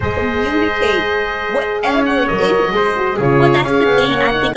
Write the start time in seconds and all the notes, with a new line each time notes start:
0.00 G#3 G#4 C5 D#5
1.81 C#4 C#5 F5
2.05 F#5
2.27 F#3 A#4 D#5
2.71 G#3 G#4 C5
2.96 F#4
3.16 C#3 F4 G#4 C#5
3.63 C#4 G#4 C#5 F5
3.85 B3
4.07 A#3 C#4 F#5
4.31 D#4